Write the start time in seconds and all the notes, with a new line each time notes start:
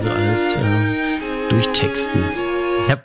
0.00 D4 F4 A#4 F5
0.59 D#4 G5
1.18 C4 G#4 G#5
1.77 C#4
2.05 D#4
2.33 A#3 F4 C#5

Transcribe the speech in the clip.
so alles äh, durchtexten. Ich habe